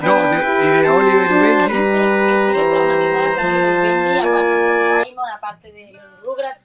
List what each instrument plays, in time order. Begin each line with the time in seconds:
0.00 bassoon B3, horn D4, trumpet B4 G5
0.42 bassoon E4, horn G4
0.82 bassoon C4, trumpet C5 A5
1.27 bassoon D4, horn F#4
1.68 bassoon G3, horn G4, trumpet B4 A#5
2.52 bassoon E3, trumpet C5
3.37 bassoon F3, horn F4, trumpet A5
4.21 bassoon A#3, trumpet D5 G#5